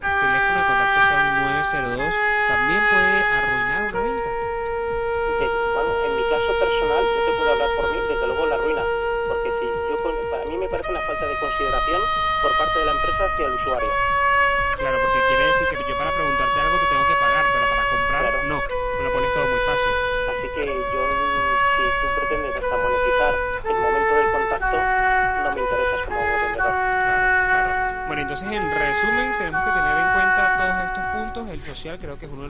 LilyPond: \new Staff \with { instrumentName = "oboe" } { \time 4/4 \tempo 4 = 61 g'2 gis'2 | ais'1~ | ais'2. dis''4~ | dis''2 cis''4 c''4 |
cis''2. b'4~ | b'4 cis''2 b'4 | a'4 fis'4 b'8 gis'8 fis'4~ | fis'4 gis'4 fis'2 | }